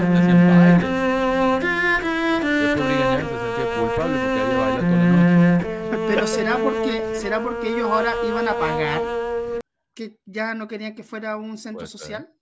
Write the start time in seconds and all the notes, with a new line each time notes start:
0.00 F3
0.81 C4
1.61 F4
2.01 E4
2.41 D4
2.77 C4
3.21 A#3
4.01 C4
4.80 F3
5.62 A3
7.21 A#3